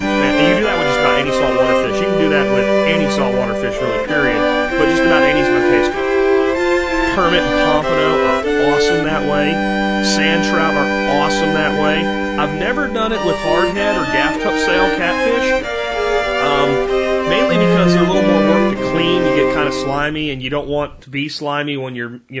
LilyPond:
<<
  \new Staff \with { instrumentName = "violin" } { \time 4/4 \tempo 4 = 96 g''4 f''4 dis''4 d''4~ | d''2~ d''8 g''4.~ | g''2~ g''8 a''4 g''8~ | g''8 e''4 fis''4 g''4.~ |
g''1~ | g''4 ais''4 a''4 g''4 | gis''8 g''8 f''2 dis''8 d''8 | dis''4 d''4 c''2 | }
  \new Staff \with { instrumentName = "violin" } { \time 4/4 b'8 c''8 d''4 c''4 b'4~ | b'2 c''8 d''4 c''8~ | c''4 b'8 c''2 d''8~ | d''8 c''8 b'8 a'4 b'4.~ |
b'1~ | b'4 d''4 dis''4 ais'4 | c''4 d''2 c''4~ | c''4 b'4 g'2 | }
  \new Staff \with { instrumentName = "viola" } { \time 4/4 d'4 g'2.~ | g'2~ g'8 d'4 e'8~ | e'8 f'4 g'4 f'8 e'8 d'8~ | d'8 g'4 d'2~ d'8~ |
d'1~ | d'4 g'8 f'8 dis'2~ | dis'4 ais'8 gis'8 g'2 | gis'8 f'8 d'8 dis'16 f'16 dis'2 | }
  \new Staff \with { instrumentName = "cello" } { \time 4/4 g8 a8 b4 c'4 g4~ | g2 a8 b4 c'8~ | c'8 d'4 e'4 f'4 b8~ | b8 c'4 d'4 g4.~ |
g1~ | g2 c'8 d'8 dis'8 d'8 | c'4 ais4 b4 c'4 | f4 g4 c2 | }
>>